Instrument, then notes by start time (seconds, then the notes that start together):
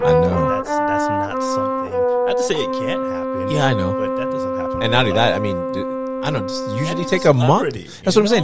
trombone
0.00 B3
0.33 C4
0.65 D4
1.29 C4
1.89 B3
2.56 C4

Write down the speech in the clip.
I you know. that's that's not something. Not to say it can't happen. Yeah, I know. but that doesn't happen. and a not only that i mean d- i don't know does usually he's a take a month that's you what i'm saying